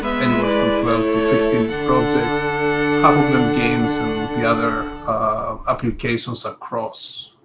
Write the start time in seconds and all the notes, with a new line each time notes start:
0.00 G#3 B3 B4 E5
0.43 E4 D5
0.85 A3 A4 C#5
1.67 D3 D4 F#5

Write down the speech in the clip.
anywhere from 12 to 15 projects, half of them games and the other uh, applications across